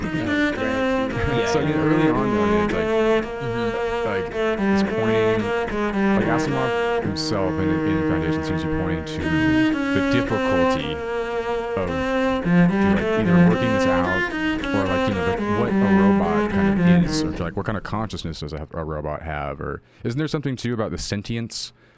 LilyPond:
\new Staff \with { instrumentName = "cello" } { \time 4/4 \tempo 4 = 111 dis'8 d'8 c'4 ais4 dis4 | gis4 a4 ais2 | a8 g8 a4 ais8 gis8 g8 dis8 | ais4 dis2.~ |
dis4 dis'4 cis'4 c'4 | ais2 c'4 f8 g8 | a8 f8 c'4 f'8 dis'8 cis'8 c'8 | ais8 gis8 g4 gis8 g8 f8 dis8 | }